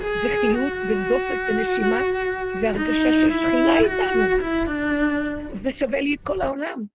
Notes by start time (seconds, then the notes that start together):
0.00 G#4
0.54 F#4
2.77 D#4
3.29 E4
3.84 F#4
4.40 E4
4.66 D4